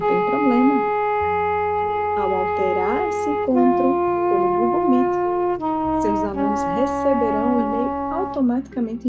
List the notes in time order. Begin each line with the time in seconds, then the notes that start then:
0.00 G#4
3.49 F4
5.58 D#4
6.30 C#4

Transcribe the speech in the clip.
tem problema. Ao alterar esse encontro pelo Google Meet, seus alunos receberão o e-mail automaticamente